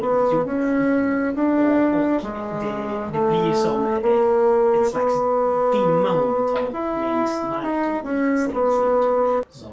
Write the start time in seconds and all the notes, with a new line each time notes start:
0.00 B3
0.45 C#4
1.34 D4
2.22 G#3
3.11 A3
4.01 A#3
4.91 B3
6.72 E4
7.62 D#4
8.03 C#4
8.53 B3